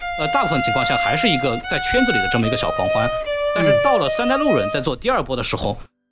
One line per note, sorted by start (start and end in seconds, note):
0.00 1.63 F5
1.63 2.42 F#5
2.42 3.23 D#5
3.25 4.04 D5
4.04 4.85 D#5